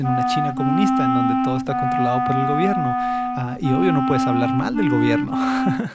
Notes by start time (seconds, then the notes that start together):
0.00 B3
0.54 C4
1.64 B3
3.60 C4
4.71 D4
5.26 C4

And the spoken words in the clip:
en una China comunista en donde todo está controlado por el gobierno ah, y obvio no puedes hablar mal del gobierno.